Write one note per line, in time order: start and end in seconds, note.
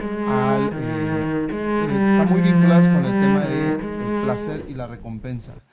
0.00 0.71 G#3
0.71 1.48 D#3
1.51 1.89 G#3
1.89 2.27 G3
2.27 3.03 F3
3.03 3.41 G3
3.41 3.79 D#3
3.81 4.58 G#3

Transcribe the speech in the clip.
al... eh, eh, están muy vinculadas con el tema de el placer y la recompensa.